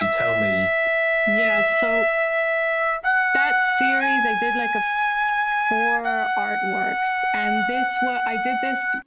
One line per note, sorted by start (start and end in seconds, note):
0.00 3.00 E5
3.03 4.00 F#5
4.00 6.00 G#5
6.03 9.02 F#5